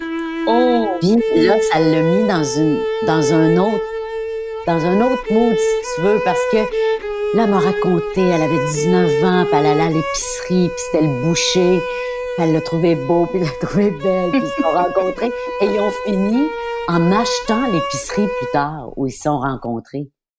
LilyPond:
\new Staff \with { instrumentName = "violin" } { \time 4/4 \tempo 4 = 103 e'2 a'4 b'4 | a'1 | b'4 a'4 b'4. a'8 | gis'2 b'4 a'4 |
gis'4 cis''8 b'2~ b'8~ | b'1 | cis''2 b'2 | ais'4 b'4 cis''4 b'4 | }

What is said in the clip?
Oh. Puis là, ça l'a mis dans une, dans un autre, dans un autre mood, si tu veux, parce que là, elle m'a raconté, elle avait 19 ans, puis elle allait à l'épicerie, puis c'était le boucher, puis elle l'a trouvé beau, puis elle l'a trouvé belle, puis ils se sont rencontrés, et ils ont fini en achetant l'épicerie plus tard où ils se sont rencontrés.